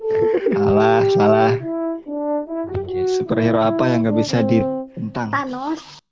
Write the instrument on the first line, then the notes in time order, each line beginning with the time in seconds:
horn
0.00 A4
0.38 G4
1.60 E4
2.06 D4
2.47 E4
2.67 F#4
2.73 G4
2.87 F#4
3.25 E4
4.07 D4
4.28 C4